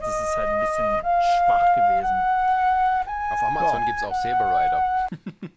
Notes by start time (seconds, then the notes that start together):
0.00 D#5
1.02 F5
2.01 F#5
3.06 G#5
4.08 F#5